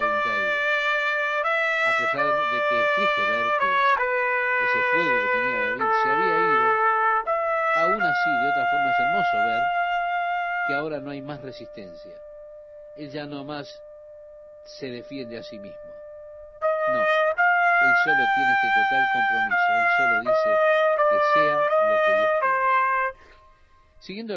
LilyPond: \new Staff \with { instrumentName = "trumpet" } { \time 4/4 \tempo 4 = 83 d''2 e''4 d''4~ | d''4 cis''8 b'2~ b'8 | a'2 e''4 f''4~ | f''2. d''4~ |
d''1~ | d''2. dis''4 | f''4 g''2 f''4 | dis''4 d''4 dis''4 c''4 | }